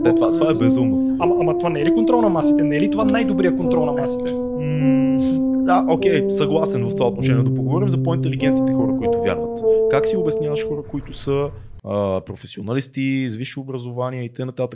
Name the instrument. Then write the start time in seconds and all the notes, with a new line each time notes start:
tuba
0.00 E4
0.58 C4
1.23 F4
1.79 E4
2.40 D4
3.00 C4
3.63 B3
4.79 C4
5.98 G3
7.19 C3
8.40 C4
9.02 A#3
9.60 A3